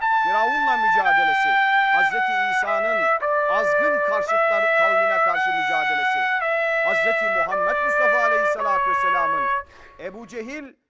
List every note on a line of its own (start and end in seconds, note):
0.00 1.04 A5
1.04 2.10 G5
2.10 2.64 F#5
2.66 3.19 E5
3.20 4.27 D5
4.27 5.33 E5
5.33 6.40 F#5
6.41 7.48 E5
7.50 8.58 D5
8.59 9.66 C#5